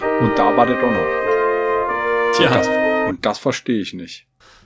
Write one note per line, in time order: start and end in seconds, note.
0.00 0.32 D#4
0.00 1.23 G4
0.00 0.62 A#4
0.00 1.88 D#5
0.32 0.62 D4
0.62 0.93 C4
0.62 1.87 C5
0.94 1.24 A#3
1.24 1.86 A3
1.24 2.48 F4
1.87 2.48 A#3
1.87 2.81 A#4
1.87 2.49 D5
2.48 3.11 C4
2.48 3.11 D#4
2.48 3.11 D#5
2.82 3.11 A4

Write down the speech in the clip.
Und da war der Donner. Tja. Und das, und das verstehe ich nicht.